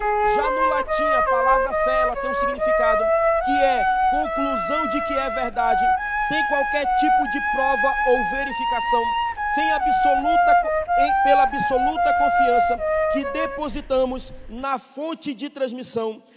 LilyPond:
\new Staff \with { instrumentName = "flute" } { \time 4/4 \tempo 4 = 141 gis'4 c''4 dis''4 c''4 | dis''4 cis''4 dis''4 e''4 | fis''2 e''2~ | e''4 fis''4 gis''2 |
fis''4 gis''2. | ais''2 gis''4 fis''4 | f''4 dis''8 f''8 g''4 gis''8 fis''8 | f''2 dis''4 cis''4 | }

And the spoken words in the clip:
Já no latim, a palavra fé, ela tem um significado que é conclusão de que é verdade, sem qualquer tipo de prova ou verificação, sem absoluta pela absoluta confiança que depositamos na fonte de transmissão,